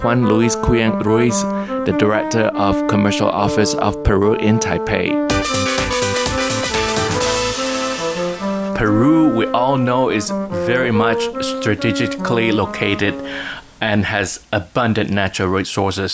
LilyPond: \new Staff \with { instrumentName = "bassoon" } { \time 4/4 \tempo 4 = 143 c'8 b8 a4 g8 a8 g4 | c'8 d'8 dis'4 d'2 | d2 a2 | d'4 c'4 b4 c'4 |
a4 b4 c'4 e8 f8 | g4 c'2. | gis8 g8 f4 ais4 c'4 | cis'4 fis4 gis4 cis4 | }